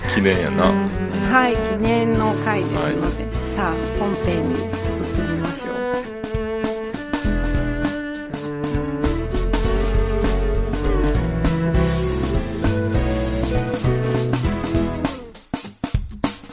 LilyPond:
\new Staff \with { instrumentName = "cello" } { \time 4/4 \tempo 4 = 134 b8 a8 g4 fis8 g8 a4 | d2. a4~ | a2.~ a8 d'8 | cis'8 b4 a2 d'8~ |
d'2~ d'8 d4.~ | d8 a2.~ a8 | d4 e2 a,4~ | a,2. a4 | }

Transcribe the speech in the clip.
記念やな。うんはい、記念の回ですので、さあ、本編に移りましょう。